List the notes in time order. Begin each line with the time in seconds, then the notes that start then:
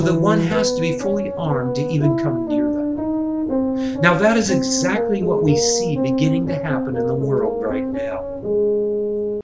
0.00 E3
0.50 B3
0.99 C#4
1.48 B3
2.01 E4
2.47 D4
2.97 D#4
3.49 C4
3.94 C#4
4.48 C4
4.95 A#3
5.21 G#3
5.46 A#3
5.95 C4
6.46 C#4
6.67 C4
6.94 A#3
7.19 G#3
7.43 A#3
7.69 C4
7.92 C#4
8.43 G#3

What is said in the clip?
that one has to be fully armed to even come near them. Now, that is exactly what we see beginning to happen in the world right now.